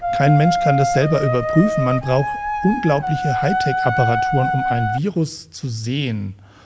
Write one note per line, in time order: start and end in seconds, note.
0.00 1.00 F5
1.00 2.00 D#5
2.00 3.00 G#5
3.00 4.98 F#5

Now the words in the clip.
Kein Mensch kann das selber überprüfen. Man braucht unglaubliche Hightech-Apparaturen, um ein Virus zu sehen